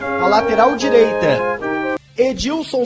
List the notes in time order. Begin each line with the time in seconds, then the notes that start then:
0.00 C#4 G#4 F5
0.21 C4
0.37 A#3 A#4 G5
0.79 G#3 D#4 C5 G#5
1.37 F4
1.59 D#4 G4 A#4 G5
1.82 C5